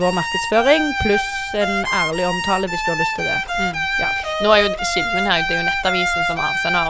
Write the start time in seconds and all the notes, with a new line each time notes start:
0.00 A#5
0.52 G5
1.60 F5
1.85 C6
2.12 A#5
2.67 A5
3.18 G5
3.48 F5
3.73 G5
4.23 D#5
4.77 F5
5.32 G5
5.83 F5
6.36 G5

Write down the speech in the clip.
vår markedsføring, pluss en ærlig omtale hvis du har lyst til det. Ja. Nå er jo kilden min her, det er jo Nettavisen som avsender,